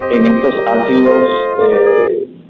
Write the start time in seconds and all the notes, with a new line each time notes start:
0.00 C4 G4 C5 D#5
0.54 G3 A#4
1.04 A3 F4 C5
1.57 A#3 A#4 D5
1.72 G4
1.85 G#4